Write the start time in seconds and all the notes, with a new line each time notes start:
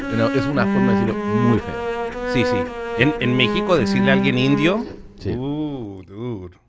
0.00 C#4
0.54 G3
1.09 G#3
1.58 A#3
2.13 B3
2.66 A#3
3.21 G#3
3.78 G3
4.31 G#3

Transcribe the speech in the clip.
es una forma de decirlo muy fea. Sí, sí. En, en México decirle a alguien indio, Sí. uh, dude.